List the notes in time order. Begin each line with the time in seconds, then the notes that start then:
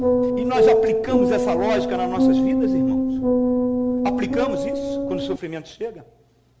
0.00 B3
0.54 A3
1.11 B3
2.17 C4
3.22 B3
4.29 C#4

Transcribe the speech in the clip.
E nós aplicamos essa lógica nas nossas vidas, irmãos? Aplicamos isso quando o sofrimento chega?